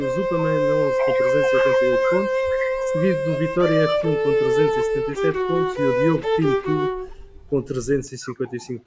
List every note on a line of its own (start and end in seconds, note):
0.00 3.59 C5
3.60 4.03 D5
4.03 5.12 A4
5.15 5.34 G4
5.34 5.75 F#4
5.75 6.19 B4
6.22 6.42 A4
6.42 6.63 G4
6.64 7.08 F#4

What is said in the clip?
o Superman 11 com 388 pontos, seguido do Vitória F1 com 377 pontos e o Diogo Team 2 com 355